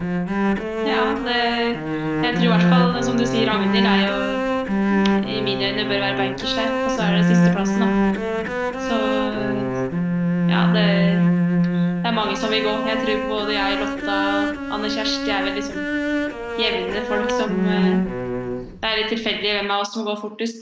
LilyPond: \new Staff \with { instrumentName = "cello" } { \time 4/4 \tempo 4 = 103 f8 g8 a4 ais4 dis4 | f4 c4 g4 c'4 | g4 c2 c'4 | f4 g4 a8 b8 c'4 |
c4 f2.~ | f4 c'2 cis'4 | d'4 cis'2 d'4 | ais4 b4 fis4 b,4 | }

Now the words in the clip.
Ja, det, jeg tror i hvert fall, som du sier, Ragnhild er jo i mine øyne bør være bankers der. Og så er det sisteplassen, da. Så ja, det, det er mange som vil gå. Jeg tror både jeg, Lotta, Anne Kjersti er vel liksom jevne folk som eh, Det er litt tilfeldig hvem av oss som går fortest.